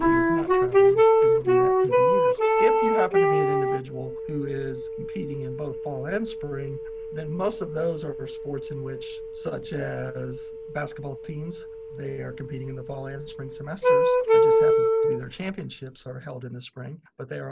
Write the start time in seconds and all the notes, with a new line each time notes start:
0.00 E4
0.47 F#4
0.71 G4
0.94 A4
1.44 F#4
1.89 B4
2.37 A4
3.10 G4
3.81 A4
13.81 B4
14.26 A4